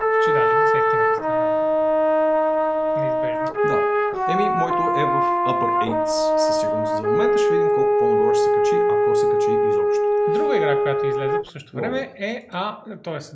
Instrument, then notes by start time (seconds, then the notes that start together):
trombone
0.00 A4
1.18 D#4
3.54 G#4
4.13 F#4
4.68 F4
5.89 D#4
7.03 G#4